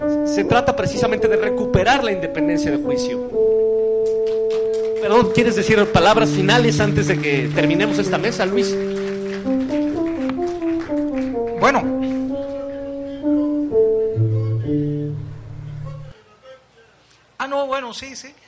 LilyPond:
\new Staff \with { instrumentName = "tuba" } { \time 4/4 \tempo 4 = 127 d'4 cis'4 b8 a8 b4 | cis'4 d'4 b4 a4~ | a1~ | a4 d2. |
d'4 fis4 g2 | c'8 d'8 e'8 c'8 f'8 e'8 d'8 c'8 | ais4 c'4 cis'2 | d'4 a4 a,4 d4 | }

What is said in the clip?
Se trata precisamente de recuperar la independencia de juicio. Perdón, ¿quieres decir palabras finales antes de que terminemos esta mesa, Luis? Bueno. Ah, no, bueno, sí, sí.